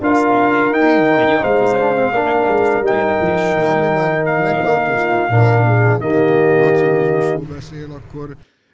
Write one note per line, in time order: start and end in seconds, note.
0.00 0.70 D4
0.00 0.72 F4
0.00 1.40 A#4
0.00 0.73 F5
0.70 1.41 D#4
0.70 1.78 D#4
0.70 1.43 G5
1.40 2.11 G#3
1.40 2.11 C5
1.40 2.84 F5
1.79 1.95 D4
1.95 2.12 C4
2.11 2.46 A#3
2.11 2.83 D4
2.11 4.94 A#4
2.47 2.80 G#3
2.80 3.16 G3
2.80 5.30 D#4
2.80 4.25 G5
3.20 3.52 F3
3.52 4.57 D#3
4.25 6.00 F5
4.60 5.29 A#3
4.95 5.29 F4
5.29 5.99 A#2
5.29 6.00 D4
5.29 5.64 A#4
5.66 6.01 G#4
6.00 7.41 D#3
6.00 7.41 A#3
6.00 7.43 G4
6.00 7.41 D#5